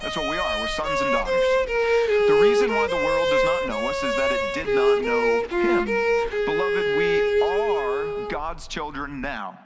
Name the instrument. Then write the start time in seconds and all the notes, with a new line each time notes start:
violin
0.00 D#5
0.83 C#5
1.25 C5
1.66 A#4
2.07 G#4
2.68 A#4
2.87 C5
3.70 C#5
4.65 G#4
5.03 A#4
5.51 F4
5.86 A#4
6.30 G#4